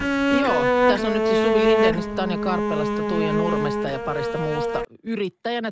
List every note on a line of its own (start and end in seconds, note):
0.00 0.44 C#4
0.47 0.95 B3
0.96 1.93 A3
1.94 3.88 G#3
3.89 4.85 A#3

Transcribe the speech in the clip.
Joo, tässä on nyt siis Suvi Lindenistä, Tanja Karpelasta, Tuija Nurmesta ja parista muusta yrittäjänä